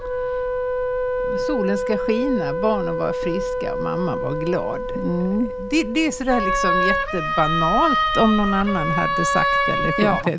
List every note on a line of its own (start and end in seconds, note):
0.00 6.28 B4
6.28 7.06 C#5
7.06 8.64 D#5
8.66 10.23 C#5